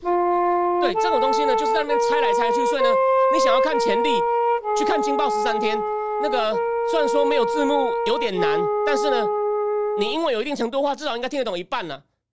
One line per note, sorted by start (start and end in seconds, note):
0.02 0.92 F4
0.92 1.85 A4
1.86 2.76 A#4
2.76 3.68 C5
3.68 4.60 A#4
4.60 6.45 G#4
6.50 8.31 A#4
8.31 10.15 G#4